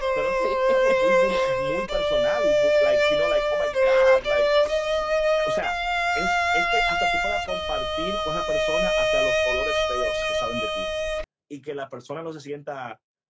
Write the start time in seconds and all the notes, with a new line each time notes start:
0.00 C5
1.88 D5
3.73 C5
4.24 D5
4.68 D#5
5.62 F5
7.47 D#5